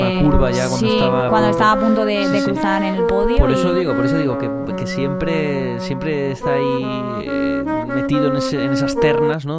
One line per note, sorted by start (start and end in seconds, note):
0.00 0.83 F#3
0.83 1.25 B3
1.25 1.67 E3
1.69 2.12 C4
2.13 2.54 C#4
2.54 2.96 D#4
2.96 3.38 A#3
3.41 3.84 C4
3.85 4.26 C#4
4.26 4.68 C#3
4.68 6.38 F#3
6.40 6.80 B3
6.80 7.23 G#3
7.25 7.64 C#4
7.64 7.85 D#4
7.87 8.08 C#4
8.11 8.52 C4
8.52 8.94 C#4
8.94 9.34 A#3